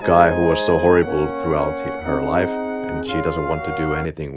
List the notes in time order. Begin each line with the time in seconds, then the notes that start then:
0.00 G#3 D#4 C5 G#5
1.01 A#3 C#4 C#5 F#5
2.03 C4 D#4 G#4
3.05 C#4 F4 F5
3.57 F#4 A#4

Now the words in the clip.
guy who was so horrible throughout her life, and she doesn't want to do anything